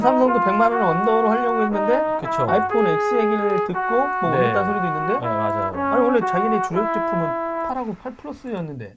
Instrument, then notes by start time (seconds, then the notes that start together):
trombone
0.00 D#4
0.27 F4
0.71 F#4
1.72 D#4
2.24 E4
2.48 F#4
2.70 G#4
3.74 F#4
5.23 E4
5.73 C#4
6.21 F#4
6.75 E4